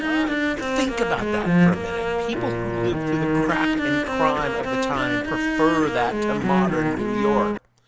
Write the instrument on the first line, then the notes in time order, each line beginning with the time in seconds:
cello
0.00 D#4
0.28 D4
0.60 C4
0.88 A#3
1.19 G#3
1.45 F3
1.73 A#3
2.35 A#2
2.92 D#3
3.50 D#4
3.78 D4
4.06 C4
4.38 A#3
4.64 C4
4.97 D4
5.25 D#4
5.84 A#3
6.11 G#3
6.43 F#3
6.68 D#3
6.97 G#3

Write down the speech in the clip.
Aye. Think about that for a minute. People who lived through the crack and crime of the time prefer that to modern New York.